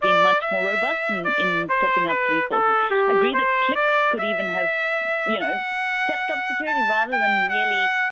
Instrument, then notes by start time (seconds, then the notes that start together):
trumpet
0.01 D5
0.41 E5
1.24 D5
1.68 C5
2.08 B4
2.51 A4
2.90 G4
3.33 C5
3.74 D5
4.18 E5
5.40 F#5
6.66 A5
7.11 G5
7.49 F#5